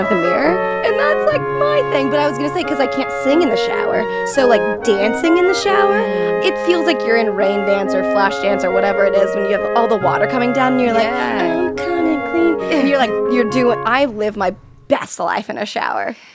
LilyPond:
<<
  \new Staff \with { instrumentName = "trumpet" } { \time 4/4 \tempo 4 = 138 e''4 dis''2 cis''4~ | cis''2 f''2~ | f''4 ais''4 gis''4 fis''4 | f''4 dis''2.~ |
dis''4 f''4 dis''4 f''4~ | f''4 dis''2 f''4~ | f''2 gis''4 f''4~ | f''4 dis''4. cis''4. | }
  \new Staff \with { instrumentName = "horn" } { \time 4/4 dis''8 cis''4. c''4 gis'4~ | gis'2 cis''2~ | cis''2 c''4 ais'4 | gis'8 ais'8 c''2.~ |
c''4 cis''4 dis''4 cis''4~ | cis''2 c''4 cis''4~ | cis''4 gis'2. | ais'2 gis'2 | }
  \new Staff \with { instrumentName = "trombone" } { \time 4/4 e'8 gis'8 a'4 gis'8 fis'8 f'4~ | f'2 gis'2 | ais'2 dis'4 cis'8 dis'8 | f'8 g'8 gis'2.~ |
gis'1 | ais'2 gis'2~ | gis'4 cis'4 dis'4 cis'4~ | cis'2 c'4 f'4 | }
  \new Staff \with { instrumentName = "tuba" } { \time 4/4 cis'4 fis4 gis4 cis4~ | cis2 cis'4. c'8 | ais8 gis8 fis4 gis4 ais8 c'8 | cis'4 gis2.~ |
gis4 cis'4 c'4 cis'8 c'8 | ais8 gis8 fis4 gis4 cis4~ | cis4 cis'4 c'4 cis'8 c'8 | ais8 gis8 fis4 gis4 cis4 | }
>>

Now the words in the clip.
of the mirror. And that's like my thing. But I was gonna say because I can't sing in the shower. So like dancing in the shower, mm. it feels like you're in rain dance or flash dance or whatever it is when you have all the water coming down and you're Yeah. like, I'm coming clean. And you're like, you're doing I live my best life in a shower.